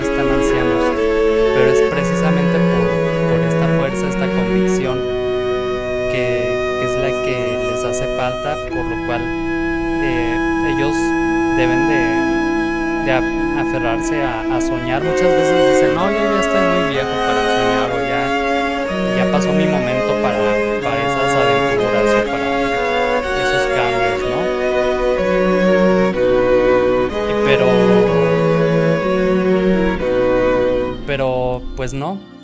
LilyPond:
<<
  \new Staff \with { instrumentName = "violin" } { \time 4/4 \tempo 4 = 62 cis''1~ | cis''4 dis''2.~ | dis''4 gis''2.~ | gis''2.~ gis''8 fis''8~ |
fis''8 e''4 fis''4 f''4 dis''8~ | dis''4. f''4 dis''8 f''4 | fis''8 f''8 dis''4 cis''4 b'4 | dis''4 cis''2 b'4 | }
  \new Staff \with { instrumentName = "violin" } { \time 4/4 gis'4 a'4 b'2 | ais'4 b'2.~ | b'1~ | b'2.~ b'8 c''8~ |
c''8 cis''4 dis''4 cis''4.~ | cis''8 c''4 cis''4 c''8 cis''4~ | cis''4. b'4 ais'8 fis'4 | b'2~ b'8 ais'8 fis'4 | }
  \new Staff \with { instrumentName = "viola" } { \time 4/4 e'4. fis'8 gis'2 | fis'1~ | fis'4 e'2.~ | e'2.~ e'8 fis'8~ |
fis'8 gis'2. ais'8~ | ais'8 gis'2.~ gis'8 | fis'2. dis'4 | gis'2 fis'8. e'16 dis'4 | }
  \new Staff \with { instrumentName = "cello" } { \time 4/4 cis'8 b8 a4 f4 e4 | fis4 b,2.~ | b,4 e2.~ | e2~ e8 e'4 dis'8~ |
dis'8 cis'4 c'4 cis'4 fis8~ | fis8 gis4 cis4 gis8 cis'8 b8 | ais4 b4 fis4 b,4 | gis8 fis8 e4 fis4 b,4 | }
>>